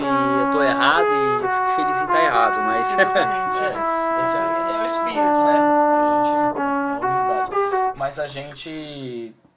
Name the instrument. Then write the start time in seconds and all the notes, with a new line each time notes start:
trombone
0.00 C#4
0.94 G#4
1.42 F#4
2.08 F4
2.32 F#4
3.74 E4
5.14 D4
6.56 C#4
7.01 F#4
7.52 G4
7.71 F#4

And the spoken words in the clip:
e eu tô errado e eu fico feliz em estar errado, mas. Exatamente. É, mas Esse tá é, feliz, é o tá espírito, né? A gente. Bom, é a humildade. Mas a gente